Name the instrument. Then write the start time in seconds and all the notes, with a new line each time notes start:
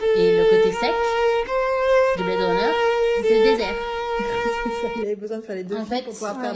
violin
0.00 A4
0.72 A#4
1.47 C5
2.17 A#4
3.22 A4
3.59 A#4